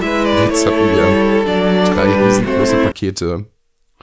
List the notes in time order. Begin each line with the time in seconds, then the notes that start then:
0.00 G#3 E4 B4 E5
0.24 D5
0.48 A3 A4 C#5
0.97 G3
1.45 F#3 D4 D5
1.94 G3 B4
2.17 G4
2.44 A3 C4 F#4 C5
2.68 E4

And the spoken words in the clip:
jetzt hatten wir drei riesengroße Pakete,